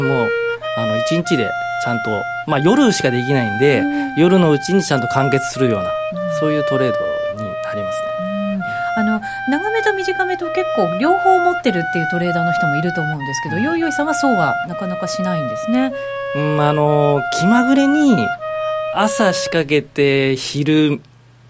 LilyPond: \new Staff \with { instrumentName = "clarinet" } { \time 4/4 \tempo 4 = 98 ais'4 dis''4 f''2 | g''1 | f''4 dis''4 d''2 | dis''2 f''4 g''4~ |
g''4 dis''4 f''4 fis''4 | f''4 fis''8 ais''8 gis''8 fis''8 f''4 | dis''2 cis''4. dis''8 | f''4 fis''8 f''8 dis''4 cis''4 | }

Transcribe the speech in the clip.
もう、あの、一日でちゃんと、まあ、夜しかできないんで、うん、夜のうちにちゃんと完結するような、うん、そういうトレードになりますね、うん、あの長めと短めと結構両方持ってるっていうトレーダーの人もいると思うんですけど、よいよいさんはそうはなかなかしないんですね、うん、あの気まぐれに朝仕掛けて昼